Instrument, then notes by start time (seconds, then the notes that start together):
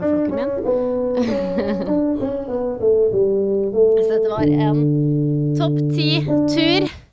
tuba
0.01 D4
0.30 C#4
0.64 B3
1.27 C#4
1.86 D4
2.20 C#4
2.47 B3
2.80 A3
3.12 G3
3.72 A3
4.37 D3
6.27 D4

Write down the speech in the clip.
med flokken min. så dette var en topp ti-tur.